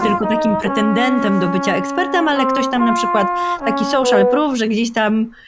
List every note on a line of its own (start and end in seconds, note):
0.00 0.21 F4
0.22 0.64 D#4
0.66 2.33 C#4
2.33 2.75 C4
2.78 3.60 F4
3.60 3.99 C#4
3.99 4.41 B3